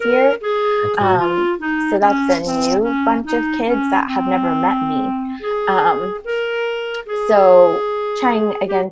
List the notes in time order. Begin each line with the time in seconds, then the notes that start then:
0.00 A#4
0.40 G#4
0.99 F#4
1.18 F4
1.58 D#4
2.00 C#4
2.45 C4
2.80 C#4
3.23 D#4
3.65 C#4
4.05 C4
5.40 G#4
6.24 A#4
7.06 G#4
8.66 G4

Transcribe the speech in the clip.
year okay. um, so that's a new bunch of kids that have never met me um, so trying again